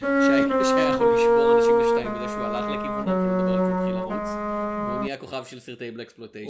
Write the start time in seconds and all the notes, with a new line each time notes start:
0.02 C#4
0.48 C4
0.98 A#3
2.03 G#3
3.05 F#3
4.08 G#3